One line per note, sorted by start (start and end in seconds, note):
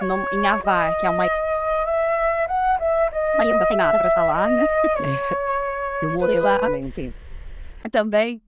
0.00 0.62 C#5
0.63 1.85 D#5
1.85 2.47 E5
2.47 2.78 F#5
2.79 3.10 E5
3.12 3.71 D#5
3.71 4.33 E5
4.34 4.95 D#5
4.95 6.19 C#5
6.19 6.81 B4